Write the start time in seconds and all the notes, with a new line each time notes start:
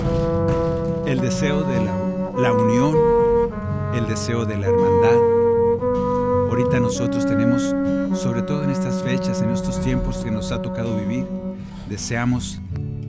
0.00 E3
1.15 F#3
2.32 B3
2.90 A#3
3.49 G#3
4.64 A#3
5.77 B3
6.93 C#4
8.08 F#3